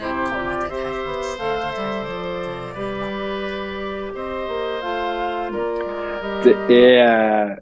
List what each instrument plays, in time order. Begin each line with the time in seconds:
0.00 bassoon C3, clarinet E4, oboe G4, flute C5
0.34 clarinet F4, flute D5
0.68 bassoon C4, clarinet G4, oboe C5, flute E5
1.04 bassoon B3
1.37 bassoon A3, clarinet A4, flute F5
1.70 bassoon G3, flute E5
2.03 bassoon F3, flute D5
2.74 bassoon G3, clarinet G4, oboe B4
4.14 bassoon C4, oboe C5, flute D#5
4.48 bassoon A#3
4.81 bassoon A3, clarinet F4, flute F5
5.50 bassoon A#3, oboe A#4, flute D5
5.85 bassoon G#3
6.20 bassoon G3, clarinet G4, flute D#5